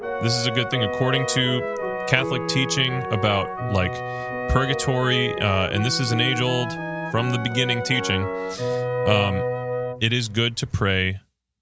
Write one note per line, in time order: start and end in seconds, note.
0.00 0.71 A#3
0.00 1.42 F#4
0.00 0.70 C#5
0.00 0.71 F#5
0.70 1.09 B3
0.70 2.84 B4
0.70 1.43 D#5
1.09 1.43 A#3
1.42 1.79 G#3
1.42 1.78 E4
1.42 1.77 E5
1.77 2.16 F#3
1.77 2.16 F#4
1.77 2.13 D#5
2.16 2.87 E3
2.16 2.87 G#4
2.16 3.56 C#5
2.86 3.59 F#3
2.86 5.00 F#4
2.86 3.58 A#4
3.56 4.30 B2
3.56 7.87 B4
3.56 5.70 D#5
4.30 4.66 B3
4.67 5.01 A#3
5.00 5.34 G#3
5.00 5.72 G#4
5.34 5.69 F#3
5.69 6.05 E3
5.69 6.44 F#4
5.69 6.43 F#5
6.08 6.43 D#3
6.43 7.15 E3
6.43 6.76 E4
6.43 7.14 G#5
6.76 7.12 D#4
7.14 8.58 F#3
7.14 7.49 C#4
7.14 8.21 F#5
7.53 7.89 B3
7.87 8.57 C#4
7.87 8.58 A#4
8.21 8.56 E5
8.56 10.01 B2
8.56 10.00 B3
8.56 10.01 B4
8.56 9.99 D#5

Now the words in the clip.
This is a good thing. According to catholic teaching about like purgatory uh, and this is an age old from the beginning teaching um, it is good to pray